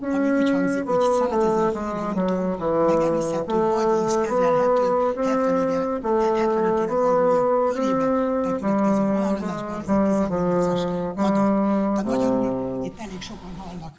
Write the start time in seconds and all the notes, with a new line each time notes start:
0.00 C#4
0.85 B3
1.29 A3
1.73 G#3
2.14 F#3
2.58 E3
3.47 A3
4.28 B3
5.15 C4
6.03 A3
6.88 B3
7.74 C4
8.61 G3
9.39 G#3
9.87 G3
10.28 F3
11.16 G3
12.04 C3